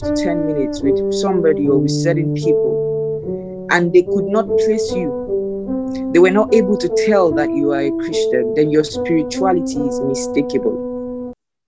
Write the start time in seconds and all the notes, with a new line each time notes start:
0.01 D4
0.83 G3
1.64 D3
2.41 A3
3.25 F#3
4.05 G3
4.47 A3
4.89 B3
5.27 G3
5.66 C4
6.48 B3
6.89 A3
7.30 E4
8.10 A3
8.94 B3
9.34 C4
9.75 B3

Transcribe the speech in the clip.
to 10 minutes with somebody or with certain people, and they could not place you. They were not able to tell that you are a Christian, then your spirituality is mistakable.